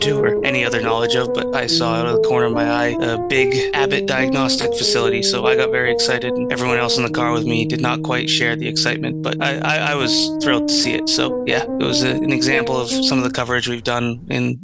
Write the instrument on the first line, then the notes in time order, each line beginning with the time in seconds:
tuba
0.00 G#3
0.42 C#4
0.63 B3
0.85 A#3
1.25 B3
1.67 E3
2.09 A3
2.52 D4
2.91 E4
3.12 F4
3.35 G4
3.74 G3
4.17 C4
4.59 A#3
4.81 G#3
5.00 G3
5.41 A3
5.84 A#3
6.24 B3
6.67 A#3
7.06 D#3
9.99 D#4
10.41 D4
10.83 D#4
11.27 B3
11.48 A#3
11.66 C4
11.88 D4
12.09 D#4
12.49 A#3
12.89 C4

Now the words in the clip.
to or any other knowledge of, but I saw out of the corner of my eye a big Abbott diagnostic facility. So I got very excited. And everyone else in the car with me did not quite share the excitement, but I, I, I was thrilled to see it. So yeah, it was a, an example of some of the coverage we've done in,